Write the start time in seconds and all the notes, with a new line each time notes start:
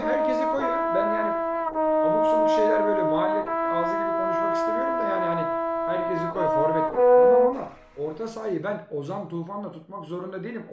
0.00 D#4
0.60 E4
1.73 D#4
3.46 E4
6.35 D#4
6.95 B3